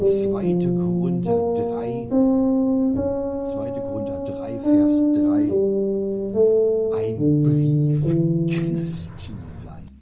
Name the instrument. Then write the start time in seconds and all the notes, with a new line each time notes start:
tuba
0.00 G3
0.41 F3
1.25 A#3
2.10 C4
2.95 C#4
4.63 D4
5.49 G3
6.33 A3
7.17 D3
8.04 E3